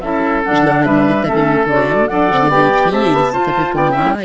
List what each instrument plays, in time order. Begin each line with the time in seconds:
0.00 bassoon C#4, clarinet E4, oboe A4, flute E5
0.43 clarinet D4, bassoon D4, flute F#5
0.83 bassoon G3, oboe B4, flute E5
1.26 bassoon A3, clarinet C#4, oboe A4
1.66 bassoon D3, clarinet F#4, flute D5
2.07 bassoon D4, clarinet A4, oboe D5, flute F#5
2.31 bassoon C4
2.48 bassoon B3, clarinet G4, flute G5
2.91 bassoon C4, oboe E5, flute A5
3.12 bassoon B3
3.32 clarinet F4, bassoon F4, oboe C5
3.74 bassoon B3, oboe D5, flute G5
3.91 bassoon C#4, clarinet E4, oboe E5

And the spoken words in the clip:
Je leur ai demandé de taper mes poèmes. Je les ai écrits et ils les ont tapés pour moi.